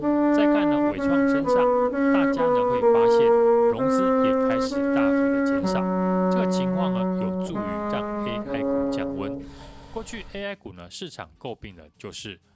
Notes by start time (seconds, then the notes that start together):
0.00 D4
0.96 C#4
1.43 B3
1.90 C#4
2.35 B3
2.80 A#3
3.77 C4
4.69 C#4
5.62 F#3
7.53 G#3
8.44 C#3